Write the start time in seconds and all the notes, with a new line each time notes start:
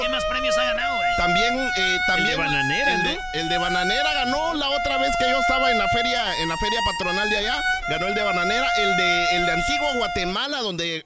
0.00 D#5
0.79 F5
1.57 F#5
2.35 G#5
3.15 F#5
4.70 F5
6.24 A#5
7.01 G#5
7.43 F#5
7.82 F5